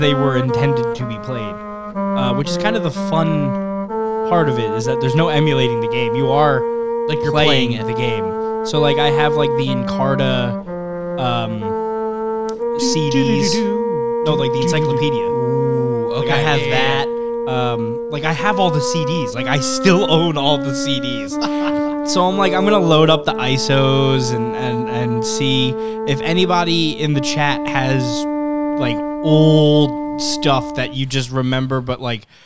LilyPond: \new Staff \with { instrumentName = "bassoon" } { \time 4/4 \tempo 4 = 62 c'8 ais8 gis4 g8 f8 g4 | a4 ais2. | a4 ais4 g4 f4 | a4 ais2.~ |
ais2. b4 | c'4 cis'4 d'4 d4 | a1 | d'1 | }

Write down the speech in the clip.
they were intended to be played, uh, which is kind of the fun part of it. Is that there's no emulating the game; you are like you're playing, playing, it. the game. So like I have like the Encarta um, CDs. No, like the encyclopedia. Ooh, okay. Like I have yeah, yeah, that. Um, like I have all the CDs. Like I still own all the CDs. so I'm like, I'm gonna load up the ISOs and and and see if anybody in the chat has like old stuff that you just remember, but like